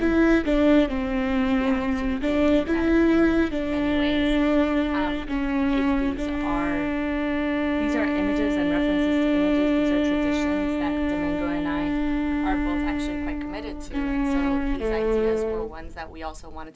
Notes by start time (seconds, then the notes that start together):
0.00 E4
0.45 D4
0.88 C4
2.21 D4
2.67 E4
3.51 D4
5.28 C#4
6.16 D4
13.93 C#4
14.79 A3